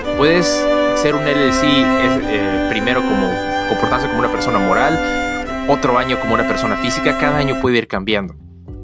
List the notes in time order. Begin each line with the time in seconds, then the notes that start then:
0.00 B3 D4 G4 D5
1.10 C4 E5
2.20 B3 D4 G5
2.76 C4
3.31 D4
4.35 F5
5.46 C4 E5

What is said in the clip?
Puedes ser un LLC es, eh, primero como comportarse como una persona moral, otro año como una persona física, cada año puede ir cambiando.